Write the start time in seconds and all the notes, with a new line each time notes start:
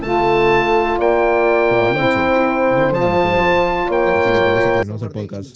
0.00 A3 F4 A4 A5
0.97 A#3 D5 G5
1.94 C4 E4 C5
2.91 F3 F4 A5
3.87 A#3 C#5 G5